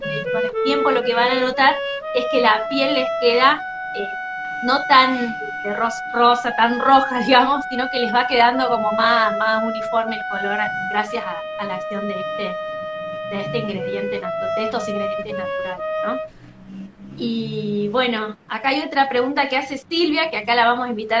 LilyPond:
\new Staff \with { instrumentName = "clarinet" } { \time 4/4 \tempo 4 = 118 cis''8 b'8 a'4 b'4 cis''4 | dis''4 e''2 fis''4~ | fis''1~ | fis''8. gis''2 fis''4~ fis''16~ |
fis''8. e''2. fis''16~ | fis''4.~ fis''16 dis''2~ dis''16~ | dis''2. b'4 | e''4 dis''4 cis''4 dis''4 | }